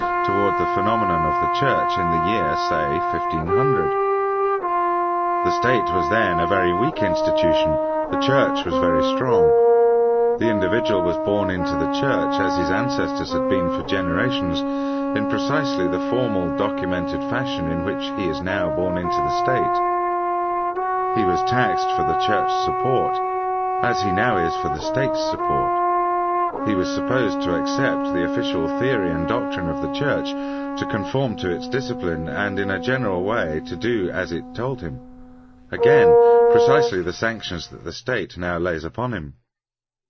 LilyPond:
\new Staff \with { instrumentName = "trombone" } { \time 4/4 \tempo 4 = 52 f'2. g'4 | f'2 dis'4 cis'8 c'8 | ais4 dis'4 cis'4. c'8 | cis'1 |
dis'8 f'4. fis'2~ | fis'4. dis'8 f'4 cis'4~ | cis'2. b4~ | b2. ais4 | }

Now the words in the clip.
toward the phenomenon of the church in the year, say, 1500. The state was then a very weak institution, the church was very strong. The individual was born into the church, as his ancestors had been for generations, in precisely the formal, documented fashion in which he is now born into the state. He was taxed for the church's support, as he now is for the state's support. He was supposed to accept the official theory and doctrine of the church, to conform to its discipline, and in a general way to do as it told him. Again, precisely the sanctions that the state now lays upon him.